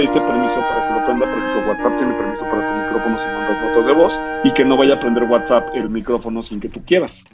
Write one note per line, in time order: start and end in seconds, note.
0.00 0.57 D4
0.00 0.61 F4
0.00 1.15 A#4
0.00 0.58 F5
0.57 1.16 D#4
0.57 1.78 D#4
0.57 1.17 G5
1.15 1.77 C4
1.15 1.74 C5
1.15 2.38 G#5
1.77 2.35 D4
1.77 2.34 F4
1.77 5.89 A#4
2.34 5.87 D#4
2.34 3.54 D#4
2.34 5.91 G5
3.54 5.90 D#3